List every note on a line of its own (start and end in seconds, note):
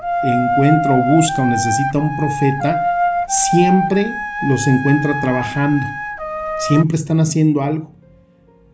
0.00 1.27 F5
1.27 1.92 G5
1.97 2.60 G#5
2.60 3.25 F5
3.26 3.90 G5
3.90 6.17 G#5
6.17 6.83 D#5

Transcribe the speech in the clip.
encuentra o busca o necesita un profeta, siempre los encuentra trabajando, siempre están haciendo algo.